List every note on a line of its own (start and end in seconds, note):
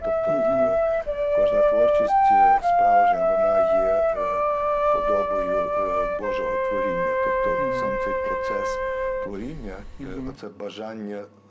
0.00 1.03 E5
1.05 2.07 D5
2.07 2.59 G5
2.61 3.13 F5
3.13 4.14 E5
4.14 6.21 D5
6.21 9.32 C5